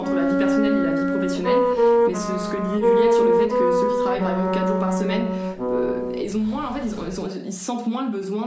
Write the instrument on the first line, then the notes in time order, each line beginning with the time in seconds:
bassoon
0.00 C#4
1.43 B3
1.75 A#3
2.12 G#3
2.80 A#3
3.48 B3
4.18 F#3
5.56 B2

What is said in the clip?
entre la vie personnelle et la vie professionnelle mais ce, ce que disait Juliette sur le fait que ceux qui travaillent par exemple 4 jours par semaine euh, ils ont moins en fait ils, ont- ils ont- ils sentent moins le besoin